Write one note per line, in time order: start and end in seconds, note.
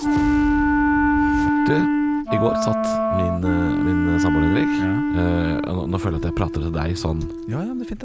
0.00 2.25 D4
2.25 3.38 A3
3.42 5.68 D4
5.68 7.92 E4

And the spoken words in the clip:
Du, i går satt min, eh, min samboer Henrik Ja. uh, nå, føler jeg at jeg prater til deg sånn Ja, ja, det er fint